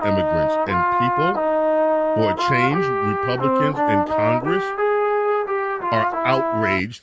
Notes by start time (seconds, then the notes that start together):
0.00 D#4
0.68 F4
1.35 D#4
2.37 F4
2.73 G4
3.39 C4
3.76 D4
4.07 D#4
4.45 G4
4.77 G#4
5.46 G4
5.81 F4
6.12 E4